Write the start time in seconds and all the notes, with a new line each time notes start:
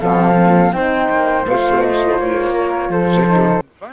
0.00 F3 C4 A4 F5
0.72 C4 D#4 C5 G5
1.09 A#3
1.47 A3 F4 F5
1.82 D#5
2.18 A#3 C#5
2.53 A#4
2.89 F3 A4 C5
3.27 D#4